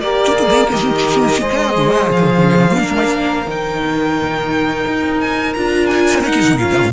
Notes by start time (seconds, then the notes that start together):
0.00 A#3 G4 A#4 D5
0.34 G#4
0.71 D#3 G4 D#5
1.40 G#3 G#4 C5
2.07 F3 F5
2.74 A#3 D4
2.80 A#4
3.46 D#3 D#4 G5
4.86 D#4
5.20 G#5
5.53 D4 F4 A#5
5.86 G#5
6.23 D#4 F#5
6.58 C#4 F4 F5